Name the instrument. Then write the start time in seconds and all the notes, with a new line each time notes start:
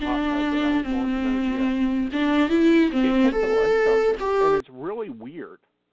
viola
0.00 D4
0.83 C4
2.12 D4
2.49 E4
2.91 C4
3.32 A4
4.19 G4